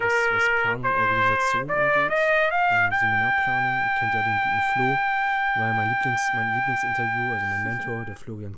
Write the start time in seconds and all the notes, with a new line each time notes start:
0.00 A#4
0.83 C5
1.68 D5
2.09 D#5
2.50 F5
2.90 G5